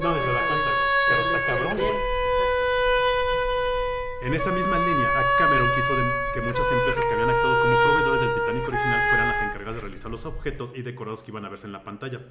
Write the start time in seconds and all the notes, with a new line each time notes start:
0.00 C#5
1.77 B4
4.37 C#5
6.53 B4
6.95 A#4
8.71 G#4